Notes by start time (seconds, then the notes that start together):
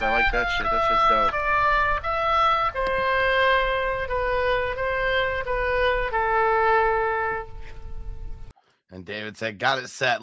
0.00 G5
0.32 F5
0.64 E5
1.31 D5
2.03 E5
2.74 C5
4.08 B4
4.76 C5
5.45 B4
6.11 A4